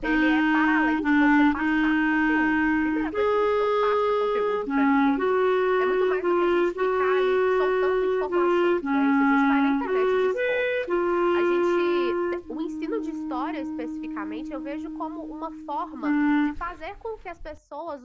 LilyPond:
\new Staff \with { instrumentName = "clarinet" } { \time 4/4 \tempo 4 = 116 dis'2 d'4 dis'4~ | dis'2 gis'2~ | gis'4 cis'4 fis'2 | f'4 fis'2. |
f'4 cis'2 fis'4 | b'4 f'2. | dis'1~ | dis'2. d'4 | }